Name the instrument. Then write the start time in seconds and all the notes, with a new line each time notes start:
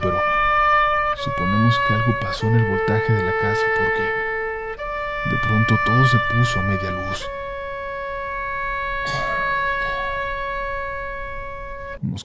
oboe
0.00 D5
1.16 C#5
2.39 A4
4.77 D5
7.20 C#5